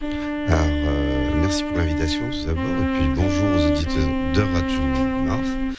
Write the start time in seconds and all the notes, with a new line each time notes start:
0.01 D4
2.54 C4
3.19 D4
3.84 C4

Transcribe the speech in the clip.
Alors, euh, merci pour l'invitation tout d'abord, et puis bonjour aux auditeurs de Radio Mars.